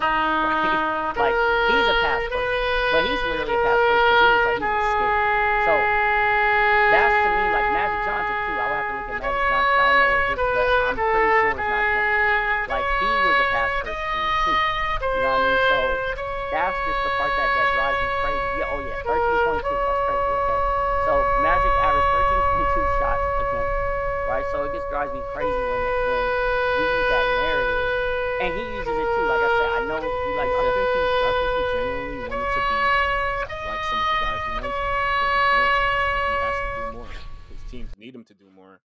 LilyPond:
\new Staff \with { instrumentName = "oboe" } { \time 4/4 \tempo 4 = 52 dis'4 ais'4 b'4 ais'4 | gis'1 | cis''4 b'8 a'8 gis'4 cis''4 | dis''4 c''4 cis''2~ |
cis''8 ais'8 cis''2.~ | cis''2 b'2~ | b'4 ais'4 b'2 | cis''4 dis''4 cis''2 | }